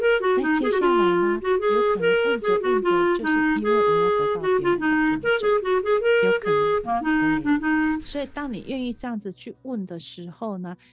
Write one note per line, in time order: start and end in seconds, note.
0.00 0.20 A#4
0.20 0.40 F#4
0.40 0.60 D#4
0.62 0.71 G#4
0.71 0.80 F#4
0.80 1.40 F4
1.41 1.58 F#4
1.58 1.98 G#4
1.99 2.39 A#4
2.41 2.60 G#4
2.60 2.80 F#4
2.81 3.20 F4
3.20 3.60 D#4
3.61 4.40 G#4
4.40 4.60 F#4
4.61 4.77 F4
4.77 5.17 D#4
5.22 5.40 A#4
5.40 5.60 G#4
5.61 5.81 F#4
5.82 6.00 G#4
6.00 6.40 A#4
6.42 6.82 G#4
6.83 7.01 A#3
7.01 7.41 D#4
7.42 7.58 D4
7.58 7.98 D#4